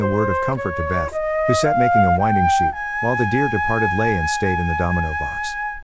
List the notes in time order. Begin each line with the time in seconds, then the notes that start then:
0.00 C5
0.56 C#5
1.12 D#5
1.63 F5
2.18 G5
2.72 G#5